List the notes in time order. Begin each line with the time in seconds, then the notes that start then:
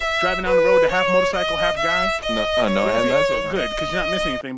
0.00 E5
0.45 B4
0.89 C#5
1.33 D#5
1.76 E5
2.22 D#5
2.65 C#5
3.55 D#5